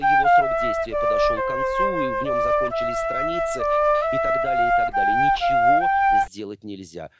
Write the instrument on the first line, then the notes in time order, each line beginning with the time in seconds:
flute
0.01 G5
0.24 F5
0.42 E5
0.91 D5
1.36 C5
2.24 D5
2.69 E5
3.58 D5
4.01 E5
4.45 F5
4.93 G5
5.40 F5
5.80 G5